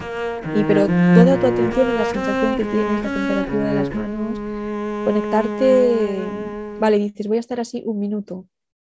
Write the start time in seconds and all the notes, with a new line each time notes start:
0.00 A#3
0.44 D#3
0.88 F3
1.30 A#2
1.71 A#3
2.15 C4
2.62 G#3
3.04 C#4
3.47 C#3
3.93 G#3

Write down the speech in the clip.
Y pero toda tu atención en la sensación que tienes, la temperatura de las manos, conectarte, vale, dices, voy a estar así un minuto.